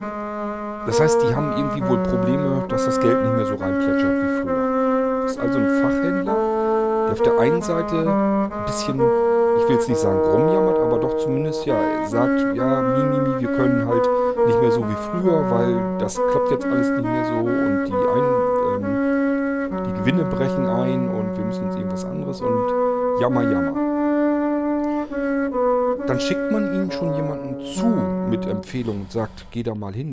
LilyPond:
\new Staff \with { instrumentName = "bassoon" } { \time 4/4 \tempo 4 = 67 gis4 ais8 gis8 fis4 c'4 | cis'4 c'4 cis'4 a4 | ais8 gis8 g8 gis8 ais4 dis4~ | dis4 dis'8 cis'8 c'4 cis'8 b8 |
ais8 gis8 fis4 b8 cis'8 dis'8 cis'8 | b4 cis'4 fis2~ | fis4 b4 cis'8 d'4. | cis'8 b8 cis'4 cis4 fis4 | }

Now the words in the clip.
das heißt, die haben irgendwie wohl Probleme, dass das Geld nicht mehr so reinplätschert wie früher. Das ist also ein Fachhändler, der auf der einen Seite ein bisschen, ich will jetzt nicht sagen rumjammert, aber doch zumindest ja sagt, ja, Mimimi, mi, mi, wir können halt nicht mehr so wie früher, weil das klappt jetzt alles nicht mehr so und die ein, ähm, die Gewinne brechen ein und wir müssen uns irgendwas anderes und jammer, jammer. Dann schickt man ihnen schon jemanden zu mit Empfehlungen und sagt, geh da mal hin,